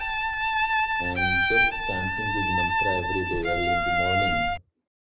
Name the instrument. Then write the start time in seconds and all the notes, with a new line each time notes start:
violin
0.00 A5
1.15 G5
1.71 A5
3.44 F5